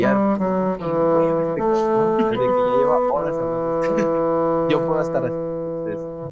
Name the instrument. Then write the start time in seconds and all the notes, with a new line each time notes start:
bassoon
0.00 G3
0.38 F#3
0.78 E3
1.57 A3
2.34 B3
3.14 E3